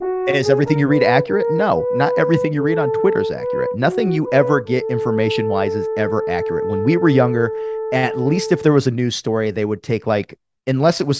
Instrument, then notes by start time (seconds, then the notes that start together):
horn
0.01 F#4
0.42 G#4
0.65 A#4
0.88 B4
1.27 A#4
1.69 B4
2.54 A4
3.36 B4
3.80 F#4
4.22 B4
4.65 A4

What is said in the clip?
Is everything you read accurate? No, not everything you read on Twitter is accurate. Nothing you ever get information wise is ever accurate. When we were younger, at least if there was a news story, they would take like, unless it was